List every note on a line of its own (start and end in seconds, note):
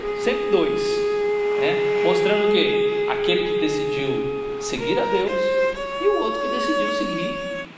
0.00 4.76 G#4
4.78 5.26 A#4
5.28 5.74 C5
5.74 7.65 C#5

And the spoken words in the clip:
sempre dois, né? mostrando que? Aquele que decidiu seguir a Deus e o outro que decidiu seguir